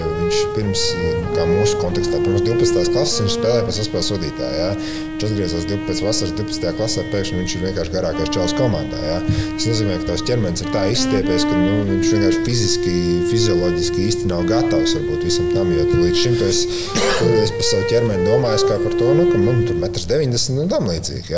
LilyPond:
\new Staff \with { instrumentName = "viola" } { \time 4/4 \tempo 4 = 96 gis'4 ais'4 gis'4 f'4~ | f'4 ais4 dis'2~ | dis'1~ | dis'4 d'4 dis'2~ |
dis'4 d'8 c'8 d'4 e'4 | f'2. e'4 | f'2. g'8 a'8 | ais'4 a'8 g'8 f'2 | }